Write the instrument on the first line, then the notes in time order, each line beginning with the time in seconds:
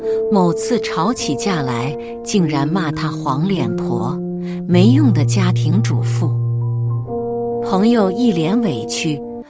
tuba
0.00 A3
1.19 A#3
2.36 D#3
3.53 F3
4.71 A#2
7.07 A#3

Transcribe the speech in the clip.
某次吵起架来，竟然骂她黄脸婆、没用的家庭主妇。朋友一脸委屈，